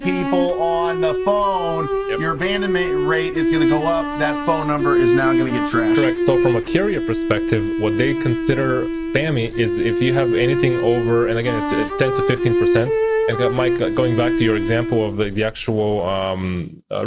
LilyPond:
\new Staff \with { instrumentName = "viola" } { \time 4/4 \tempo 4 = 126 cis'4 fis'2 g'4~ | g'4 fis'2 e'4 | d'2 f'4 e'8 d'8 | e'4 f'4 e'2~ |
e'1 | f'1 | d'4 g'4 f'4 a'4 | g'8 f'8 e'2. | }